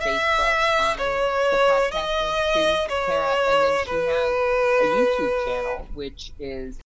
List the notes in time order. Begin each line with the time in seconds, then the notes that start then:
0.00 E5
0.97 C#5
1.91 D#5
2.89 C#5
3.86 B4